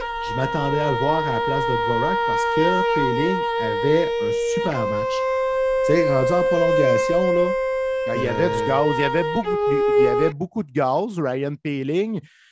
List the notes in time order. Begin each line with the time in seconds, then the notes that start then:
0.00 A#4
4.72 C5
8.26 A#4
9.43 G#4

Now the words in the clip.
Je m'attendais à le voir à la place de Dvorak parce que Péling avait un super match. Tu sais, rendu en prolongation, là. Ah, il y avait du euh, gaz. Il y avait beaucoup de, il y avait beaucoup de gaz, Ryan Péling.